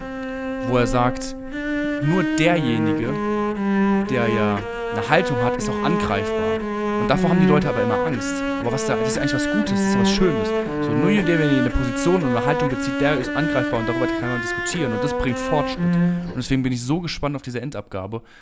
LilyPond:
\new Staff \with { instrumentName = "cello" } { \time 4/4 \tempo 4 = 118 c'2. d'4 | dis'4 dis4 gis4 g4 | gis4 ais4 b4 gis4 | a4 gis4 fis4 b4 |
cis'4 a4 d'4 g4 | a4 d4 d'4 cis'4 | b4 cis'4 d'4 e'4 | f'4 b4 c'4 f4 | }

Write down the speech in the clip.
wo er sagt, nur derjenige, der ja eine Haltung hat, ist auch angreifbar. Und davor haben die Leute aber immer Angst. Aber was da, das ist ja eigentlich was Gutes, das ist ja was Schönes. So, nur der, wenn er eine Position und eine Haltung bezieht, der ist angreifbar und darüber kann man diskutieren und das bringt Fortschritt. Und deswegen bin ich so gespannt auf diese Endabgabe,